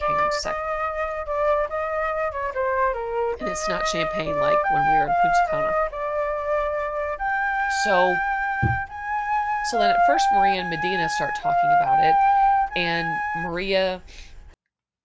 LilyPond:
\new Staff \with { instrumentName = "flute" } { \time 4/4 \tempo 4 = 142 d''4 dis''2 d''4 | dis''4. cis''8 c''4 ais'4 | dis''2 d''4 g''4 | f''4 dis''4 d''2~ |
d''4 g''2.~ | g''4 gis''2 f''4 | g''4 gis''2 f''4 | g''2 gis''2 | }